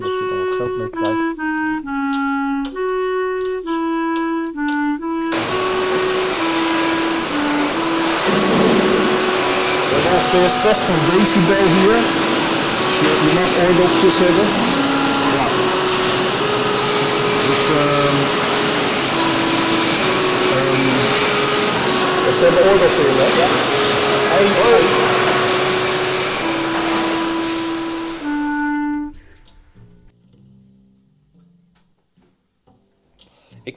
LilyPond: \new Staff \with { instrumentName = "clarinet" } { \time 4/4 \tempo 4 = 66 fis'4 e'8 dis'8 cis'4 fis'4 | e'4 d'8 e'8 fis'4 e'4 | d'8 e'8 fis'2 b4 | e'2 fis'4 e'4 |
cis'4 fis'4 gis'2~ | gis'4 e'4 fis'4 gis'4 | fis'2 gis'4 fis'4~ | fis'4 e'2 d'4 | }